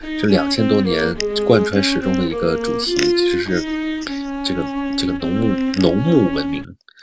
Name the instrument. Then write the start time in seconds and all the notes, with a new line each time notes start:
viola
0.02 D#4
0.29 C#4
0.56 C4
0.85 A#3
1.17 G#3
1.72 C#4
2.00 C4
2.31 A#3
2.86 F4
3.47 D#4
4.06 C#4
5.20 C4
5.75 C#4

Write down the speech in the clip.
这两千多年贯穿始终的一个主题，其实是这个这个农牧农牧文明，